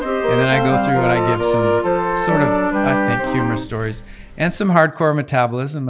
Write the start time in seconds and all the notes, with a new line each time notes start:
0.00 C4 G4 C5 D#5
0.22 A#3
0.48 A3 C4 F5
0.70 G3
0.92 F3 F4 A#4
1.14 A4 D#5
1.37 A#3 A#4 D5
1.83 F3 A4 C5
2.28 F#3 D4 D5
2.71 G3 G4 B4
3.18 C3 D#4 C5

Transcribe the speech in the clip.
And then I go through and I give some sort of, I think, humorous stories and some hardcore metabolism.